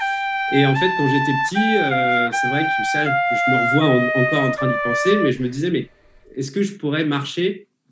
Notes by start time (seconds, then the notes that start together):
0.00 G5
0.74 A5
1.54 G5
1.90 F5
2.31 G5
3.05 F5
3.80 D#5
4.57 D5